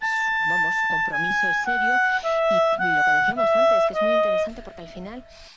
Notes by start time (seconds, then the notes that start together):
0.00 A5
1.11 G#5
1.65 F#5
2.22 E5
2.78 F#5
3.35 E5
3.92 D#5